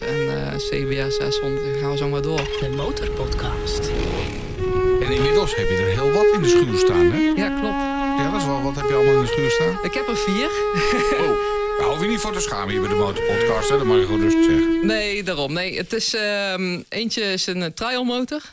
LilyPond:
\new Staff \with { instrumentName = "viola" } { \time 4/4 \tempo 4 = 128 ais'4 gis'2.~ | gis'1~ | gis'4.~ gis'16 fis'4 gis'4 ais'16~ | ais'8. gis'4 f'8 fis'8 f'8 dis'8 cis'16~ |
cis'2~ cis'8. gis'4 ais'16~ | ais'8. gis'2.~ gis'16~ | gis'2. fis'8 gis'8 | ais'4 gis'8 fis'8 e'2 | }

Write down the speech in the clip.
En uh, CBR 600, en gaan we zo maar door. De Motorpodcast. En inmiddels heb je er heel wat in de schuur staan, hè? Ja, klopt. Ja, dat is wel, wat heb je allemaal in de schuur staan? Ik heb er vier. Oh. Daar hoef je niet voor te schamen hier bij de Motorpodcast. Hè? Dat mag je gewoon rustig zeggen. Nee, daarom. Nee, het is, uh, eentje is een trialmotor.